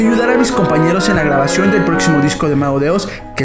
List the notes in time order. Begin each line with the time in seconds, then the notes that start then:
0.00 G#3 B3 E4 G#4
0.21 A#3 C#4
0.47 B3 D#4 F#4
0.94 G#3 D#4 F4 B4
1.17 F#3 F#4
1.43 F3 C#4 G#4
1.66 C#3
1.90 F#3 F#4 A#4